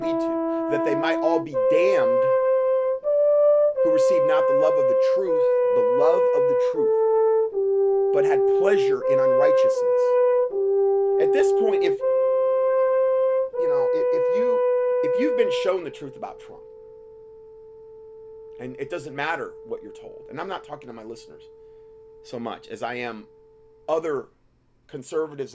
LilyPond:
\new Staff \with { instrumentName = "horn" } { \time 4/4 \tempo 4 = 80 e'2 c''2 | d''4 c''2 b'4~ | b'4 a'4 g'2 | c''4 b'4 g'2 |
c''2 b'2~ | b'4 a'2.~ | a'1~ | a'1 | }